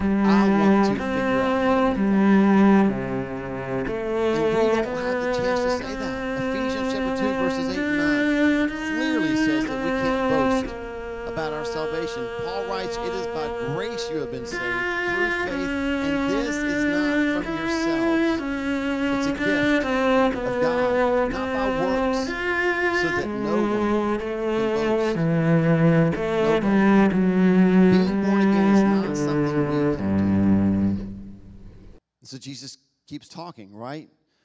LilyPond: \new Staff \with { instrumentName = "cello" } { \time 4/4 \tempo 4 = 62 g4 c'4 g4 c4 | a4 b4 c'2 | d'4 dis'4 c'4 ais4~ | ais2. f'4 |
cis'4 d'4 e'4 cis'4 | d'8 c'8 b4 c'4 f'4 | gis4 a4 e4 a8 g8 | fis4 g4 d4 g,4 | }